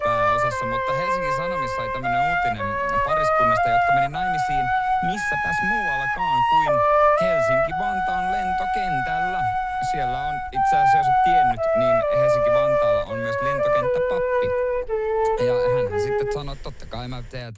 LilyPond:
\new Staff \with { instrumentName = "flute" } { \time 4/4 \tempo 4 = 117 d''4 c''2. | f''4 cis''4 dis''4 f''4 | fis''2 gis''2 | ais''4 d''4 e''4 fis''4~ |
fis''1~ | fis''8 g''4 fis''4 e''4 d''8~ | d''4. cis''4 d''8 b'4~ | b'4 a'4 b'4 gis'4 | }